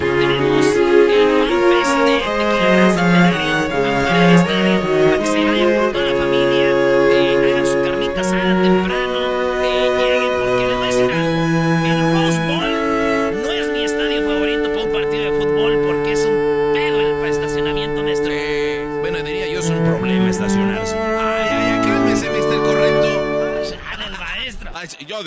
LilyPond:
<<
  \new Staff \with { instrumentName = "violin" } { \time 4/4 \tempo 4 = 81 gis'2 cis''4 dis''4 | f''8 fis''8 f''4 dis''2 | cis''1 | dis''2. gis''4~ |
gis''4 e''4 fis''2~ | fis''1~ | fis''1 | e''2 d''2 | }
  \new Staff \with { instrumentName = "violin" } { \time 4/4 f'8 fis'8 gis'4 ais'4 c''4 | cis''2. c''4 | gis'2. ais'4 | b'1~ |
b'4 a'2.~ | a'1~ | a'1~ | a'4. g'8 fis'2 | }
  \new Staff \with { instrumentName = "viola" } { \time 4/4 cis'8 dis'8 f'8 dis'8 f'8 cis'8 gis'4~ | gis'4 gis8 gis'8 ais'8 fis'8 dis'8 f'16 fis'16 | f'2. fis'4~ | fis'2. e'4~ |
e'2 d'2~ | d'1~ | d'1~ | d'4 cis'4 a2 | }
  \new Staff \with { instrumentName = "cello" } { \time 4/4 cis4 cis'8 c'8 ais4 gis8 fis8 | f8 dis8 cis8 f8 fis8 dis8 gis4 | cis2. fis4 | b2 b,4 e4~ |
e4 cis'4 d'2 | d1~ | d2~ d8 e8 fis8 g8 | a4 a,4 d2 | }
>>